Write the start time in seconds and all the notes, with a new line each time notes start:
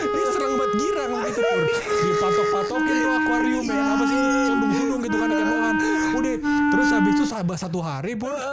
0.00 G#4
1.35 A#4
1.85 G#4
2.70 D#4
3.65 C#4
5.05 D#4
6.40 D4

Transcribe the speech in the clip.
Dia seneng banget girang gitu pur. Dipatok-patokin tuh akuarium ya kan? Apa sih sundung-sundung gitu kan ikan lohan. Udah terus habis itu sahabat satu hari pur